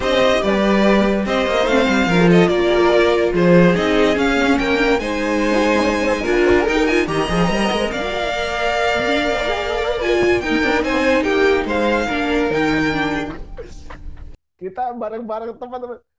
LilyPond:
<<
  \new Staff \with { instrumentName = "violin" } { \time 4/4 \tempo 4 = 144 dis''4 d''2 dis''4 | f''4. dis''8 d''2 | c''4 dis''4 f''4 g''4 | gis''1 |
g''8 gis''8 ais''2 f''4~ | f''1 | gis''4 g''4 gis''4 g''4 | f''2 g''2 | }
  \new Staff \with { instrumentName = "violin" } { \time 4/4 c''4 b'2 c''4~ | c''4 ais'8 a'8 ais'2 | gis'2. ais'4 | c''2. ais'4~ |
ais'4 dis''2 d''4~ | d''1~ | d''4 ais'4 c''4 g'4 | c''4 ais'2. | }
  \new Staff \with { instrumentName = "viola" } { \time 4/4 g'1 | c'4 f'2.~ | f'4 dis'4 cis'2 | dis'2. f'4 |
dis'8 f'8 g'8 gis'8 ais'2~ | ais'1 | f'4 dis'2.~ | dis'4 d'4 dis'4 d'4 | }
  \new Staff \with { instrumentName = "cello" } { \time 4/4 c'4 g2 c'8 ais8 | a8 g8 f4 ais2 | f4 c'4 cis'4 ais4 | gis2. d'4 |
dis'4 dis8 f8 g8 gis8 ais4~ | ais1~ | ais4 dis'8 d'8 c'4 ais4 | gis4 ais4 dis2 | }
>>